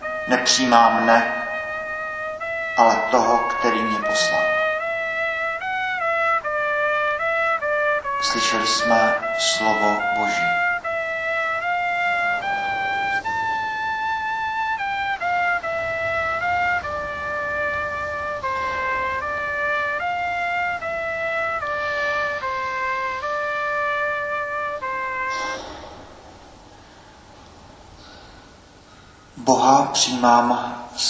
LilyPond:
\new Staff \with { instrumentName = "trumpet" } { \time 4/4 \tempo 4 = 75 dis''2. e''4 | cis''4 dis''4 e''4 fis''8 e''8 | d''4 e''8 d''8 cis''4 d''8 e''8~ | e''8 f''4 e''4 f''4 g''8~ |
g''8 a''2 g''8 f''8 e''8~ | e''8 f''8 d''2 c''4 | d''4 f''4 e''4 d''4 | c''4 d''2 c''4 | }